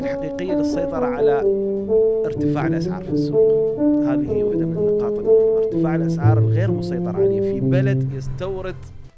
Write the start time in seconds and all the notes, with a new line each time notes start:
0.00 C#4
0.48 D4
0.73 C#4
0.95 B3
1.17 A3
1.40 G3
1.87 A3
2.36 D3
2.61 E3
2.83 F#3
3.09 D3
3.31 A3
3.77 D4
4.27 G#3
4.51 E3
4.74 G#3
5.24 A3
5.71 E3
6.22 A2
6.67 F3
7.15 G3
7.59 C3